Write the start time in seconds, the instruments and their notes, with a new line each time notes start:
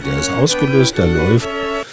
0.00 cello A#3, viola C#4, violin C#5 F#5
0.45 cello B3, viola D4, violin B4 G5
0.68 cello C#4, viola E4
0.92 cello D4, viola F#4, violin A4 F#5
1.16 violin B4
1.39 cello C#4, viola A4, violin C#5 E5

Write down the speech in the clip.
Der ist ausgelöst, der läuft